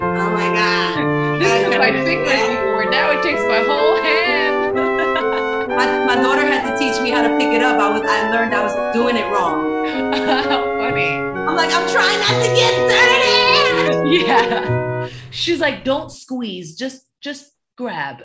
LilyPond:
<<
  \new Staff \with { instrumentName = "trumpet" } { \time 4/4 \tempo 4 = 127 c''2 d''2 | e''2 d''4 e''4 | c''4 d''4 e''4 fis''4 | g''4 a''4 g''4 fis''4~ |
fis''8 g''8 a''4 gis''2 | fis''2 f''2 | fis''2 dis''2~ | dis''4 cis''4. b'4. | }
  \new Staff \with { instrumentName = "horn" } { \time 4/4 a'2. b'4 | c''2. b'4 | a'4 g'2 a'4 | g'2 a'2~ |
a'2 d''4 cis''8 b'8 | ais'4 gis'2. | ais'2 fis'2 | gis'2 fis'2 | }
  \new Staff \with { instrumentName = "trombone" } { \time 4/4 f'2. g'4~ | g'4 a'2 e'4~ | e'4 d'4 c'2 | d'4 c'8 d'8 e'4 d'4~ |
d'4 e'4 f'8 fis'8 f'4 | fis'4 dis'4 cis'2~ | cis'2 b2~ | b2 ais4 dis'4 | }
  \new Staff \with { instrumentName = "tuba" } { \time 4/4 f2 d4 g4 | c'8 b8 a8 g8 fis4 gis4 | a4 b4 c'4 a4 | b4 c'4 cis'4 d'4~ |
d'4 cis'4 b4 cis'4 | dis'4 c'4 cis'4 cis4 | fis2 b,4 b8 ais8 | gis8 fis8 e4 fis4 b,4 | }
>>